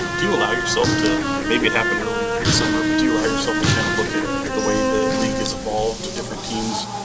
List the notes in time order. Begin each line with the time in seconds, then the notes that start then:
0.00 F4
0.82 D#4
1.22 C#4
1.43 D#4
1.63 F4
2.01 A#3
2.43 D#4
3.24 C#4
3.44 D#4
3.66 F4
4.08 D#4
4.25 C#4
4.47 C4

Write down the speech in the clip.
do you allow yourself to, maybe it happened earlier this summer, but do you allow yourself to kind of look at the way the league has evolved, different teams